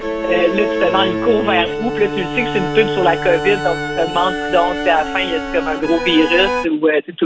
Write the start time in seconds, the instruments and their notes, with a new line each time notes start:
0.00 cello A3, viola E4, violin A4 C#5
0.84 cello A2
1.65 cello D3, viola D4, violin F#5
4.14 cello D4
4.99 cello C#4
5.82 cello B3, violin B4 G#5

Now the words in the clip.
euh, là, tu te demandes, il court vers où? Puis là, tu le sais que c'est une pub sur la COVID, donc tu te demandes, donc, à la fin, il y a comme un gros virus où euh, tout